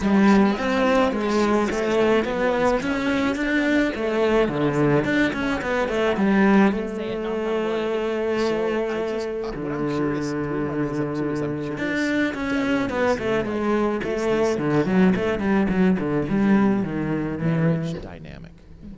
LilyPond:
\new Staff \with { instrumentName = "cello" } { \time 4/4 \tempo 4 = 107 g4 c'4 gis4 a4 | b4 cis'4 d'4 a4 | d4 d'8 cis'8 b8 a8 g4 | a1~ |
a4 d2.~ | d4 d'4 cis'4 b8 a8 | gis4 a4 d8 fis8 a8 g8 | fis8 d8 g4 dis4 e4 | }